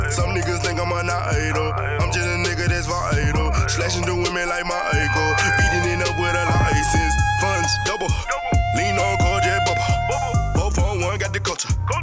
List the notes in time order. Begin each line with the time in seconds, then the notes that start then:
0.00 F5
4.70 G5
5.86 G#5
8.25 F5